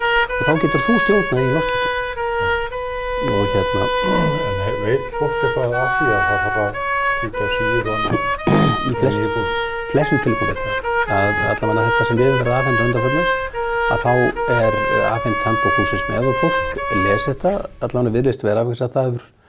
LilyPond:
\new Staff \with { instrumentName = "oboe" } { \time 4/4 \tempo 4 = 111 ais'8 b'8 cis''4. b'4. | ais'4 b'2.~ | b'4. ais'4 fis'4.~ | fis'8 cis''4 b'4 dis''8 cis''8 dis''8~ |
dis''8 ais'2 gis'8 cis''8 c''8 | ais'8 gis'4 ais'4 b'8 cis''4 | c''4 ais'4 gis'8 ais'8 c''4 | cis''2 c''4 cis''4 | }